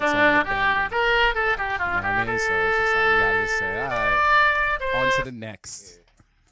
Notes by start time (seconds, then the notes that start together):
0.00 D4
0.44 G4
0.91 A#4
1.35 A4
1.57 G4
1.78 F4
2.03 G4
2.26 A4
3.90 D5
4.80 C5